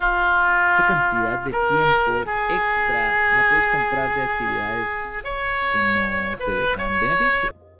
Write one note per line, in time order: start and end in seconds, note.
0.00 1.49 F4
1.52 2.26 A#4
2.26 5.23 G#4
5.23 6.36 C#5
6.39 6.77 B4
6.78 7.51 C#5